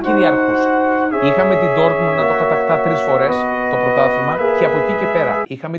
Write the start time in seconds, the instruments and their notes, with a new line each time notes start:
0.00 tuba D#4, trombone F#4, horn C5, trumpet F#5
1.10 tuba C#4, trombone G#4, horn C#5, trumpet E5
2.18 tuba A#3, trombone F#4
3.27 tuba B3, horn B4, trumpet D#5
4.37 tuba A#3, trombone G#4, trumpet E5
4.92 tuba G#3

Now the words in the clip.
κυριαρχούσε. Είχαμε την Dortmund να το κατακτά τρεις φορές το πρωτάθλημα και από εκεί και πέρα είχαμε